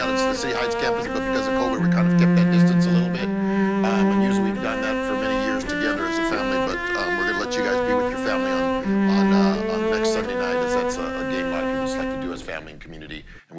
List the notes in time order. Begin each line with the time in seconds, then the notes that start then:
0.00 C4
0.35 A#3
1.07 C4
1.77 F3
3.17 G3
4.55 C4
5.66 D4
5.98 E4
6.35 C4
6.72 F4
7.42 B3
8.12 C4
8.84 G3
9.54 A3
10.24 B3
10.94 C4